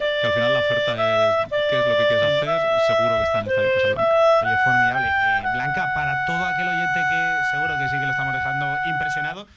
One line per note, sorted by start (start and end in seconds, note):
0.00 0.96 D5
0.96 1.46 E5
1.50 2.45 D5
2.45 3.44 E5
3.46 3.95 C5
3.96 4.44 E5
4.44 4.92 F#5
4.92 5.41 G5
5.42 9.34 F#5